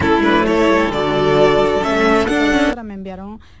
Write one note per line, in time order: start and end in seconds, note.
0.00 0.90 A3
0.00 0.21 C#4
0.00 0.47 E4
0.00 0.22 A4
0.22 0.44 D4
0.22 0.45 B4
0.44 0.90 E4
0.44 2.73 A4
0.44 0.91 C#5
0.90 1.81 D3
0.90 1.82 F#4
0.90 1.83 D5
1.82 2.28 A3
1.82 2.28 C#4
1.82 2.26 E5
2.26 2.73 D4
2.26 2.51 D4
2.26 2.72 F#5
2.51 2.73 C#4